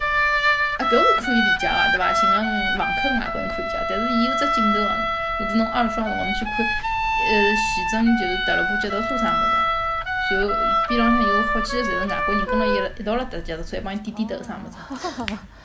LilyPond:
\new Staff \with { instrumentName = "oboe" } { \time 4/4 \tempo 4 = 149 d''2 e''4 fis''4 | g''4 e''4 fis''4 g''4 | e''1~ | e''2. fis''4 |
gis''4 a''2. | fis''2 e''2~ | e''4 fis''4 e''4 d''4~ | d''4 cis''4 d''4 b'4 | }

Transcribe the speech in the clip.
啊，搿我可以理解个，对伐？寻个房客是外国人可以理解，但是伊有只镜头哦，如果侬二刷辰光侬去看，呃，前阵就是踏了部脚踏车啥物事，然后边浪向有好几个侪是外国人跟牢伊辣一道辣踏脚踏车，还帮伊点点头啥物事。